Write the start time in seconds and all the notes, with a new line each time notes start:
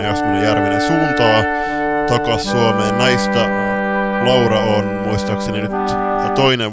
0.00 D4 A4 F#5
1.66 D3
2.42 G3 G4 B4
5.68 B3 D4 G4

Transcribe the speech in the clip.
ja Jasmina Järvinen suuntaa takas Suomeen. Näistä äh, Laura on muistaakseni nyt toinen